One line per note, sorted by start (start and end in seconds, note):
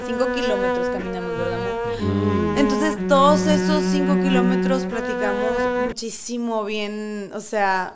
0.00 0.98 B3
1.02 1.98 A#3
1.98 2.96 G#3
2.96 4.90 F#3
4.90 5.88 B3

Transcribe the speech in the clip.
Cinco kilómetros caminamos, ¿verdad, amor? Mm. Entonces todos esos cinco kilómetros platicamos muchísimo bien, o sea...